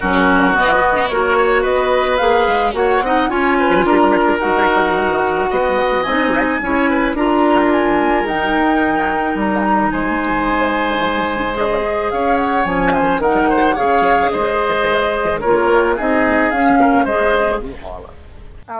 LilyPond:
<<
  \new Staff \with { instrumentName = "flute" } { \time 4/4 \tempo 4 = 109 ais'4 dis''4 cis''4 dis''4 | f''4 fis''4 gis''4 ais''4 | fis''2. gis''4~ | gis''4 ais''4 gis''4 g''4~ |
g''4 ais''4 gis''2~ | gis''4 dis''4 f''8 fis''8 gis''4 | fis''4 f''4 dis''2 | cis''4 dis''4 f''4 dis''4 | }
  \new Staff \with { instrumentName = "oboe" } { \time 4/4 fis'2 ais'8 cis''8 b'4~ | b'4 cis''8 dis''8 cis''8 b'8 ais'4~ | ais'2 dis''2 | cis''8 b'8 ais'2.~ |
ais'2 c''2~ | c''2 cis''4. c''8 | ais'8 c''8 cis''4 c''2 | ais'4 gis'4. ais'8 c''4 | }
  \new Staff \with { instrumentName = "clarinet" } { \time 4/4 cis'4 b4 fis'2 | gis'4 fis'8 dis'8 f'2 | fis'2. dis'4 | e'4 f'2 dis'4~ |
dis'1~ | dis'4 gis'2 cis'4 | dis'4 gis'2. | f'4 dis'4 cis'4 gis'4 | }
  \new Staff \with { instrumentName = "bassoon" } { \time 4/4 fis4 b4 ais4 b4 | ais8 gis8 ais8 c'8 cis'4 d'4 | dis'2 b4 c'4 | cis'4 d'2 dis'4~ |
dis'4 g4 gis2~ | gis2 cis'4 f4 | dis4 cis4 gis2 | ais4 c'4 cis'4 gis4 | }
>>